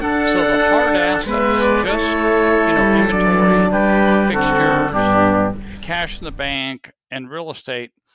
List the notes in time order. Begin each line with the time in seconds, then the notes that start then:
0.00 D4 A4 F#5
1.25 G#3 B3 B4 E5
1.60 D5
1.85 A3 E4 A4 C#5
2.77 G3
3.07 F#3 D4 D5
3.71 G3 G4 B4
4.30 D3 C4 F#4 A4
4.91 G2 B3 D4 G4